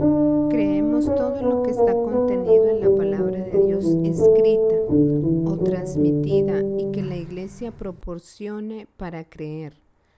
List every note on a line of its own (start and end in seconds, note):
0.00 1.05 D4
1.06 1.41 C#4
1.41 1.76 B3
1.76 2.11 A#3
2.11 2.45 B3
2.45 2.80 A3
2.82 3.16 G3
3.16 3.51 F#3
3.52 3.82 G3
3.82 4.17 E3
4.18 4.88 A3
4.88 5.22 D3
5.22 5.57 E3
5.59 5.94 F#3
5.94 6.29 D3
6.29 6.98 G3